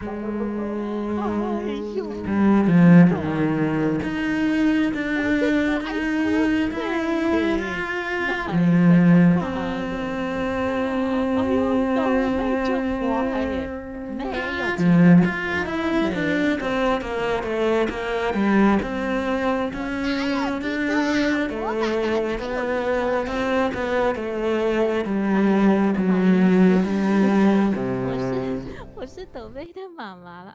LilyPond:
\new Staff \with { instrumentName = "cello" } { \time 4/4 \tempo 4 = 67 gis2~ gis8 g8 f8 dis8~ | dis8 dis'4 d'4 dis'4 e'8~ | e'8 f'4 f4 c'4.~ | c'1 |
f'8 f8 f'8 e'8 d'8 c'8 ais8 a8 | ais8 g8 c'4 cis'4 d'4 | a4 b4 c'8 b8 a4 | g4 fis4 g4 c4 | }